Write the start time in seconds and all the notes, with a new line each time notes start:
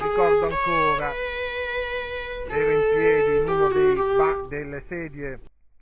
0.00 G#4
0.51 C#5
0.99 B4
2.49 A4
3.47 G4
3.71 F#4
3.96 G4